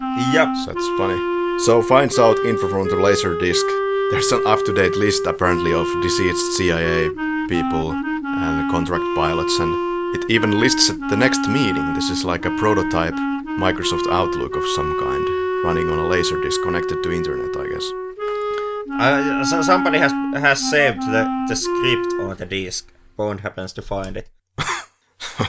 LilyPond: \new Staff \with { instrumentName = "clarinet" } { \time 4/4 \tempo 4 = 86 c'4 f'2 g'4 | gis'4 g'2~ g'8. f'16~ | f'4.~ f'16 fis'8 dis'8 c'8 cis'16 dis'16 cis'16~ | cis'8. f'2 dis'4 cis'16~ |
cis'4.~ cis'16 dis'4 cis'8 dis'8 f'16~ | f'8. fis'2.~ fis'16~ | fis'2 gis'4 cis'4~ | cis'4. c'16 ais16 c'4 f'4 | }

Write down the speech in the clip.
Yep. So that's funny. So finds out info from the laser disc. There's an up-to-date list apparently of deceased CIA people and contract pilots, and it even lists the next meeting. This is like a prototype Microsoft Outlook of some kind, running on a laser disc connected to internet, I guess. Uh, so somebody has has saved the, the script on the disk. Bond happens to find it.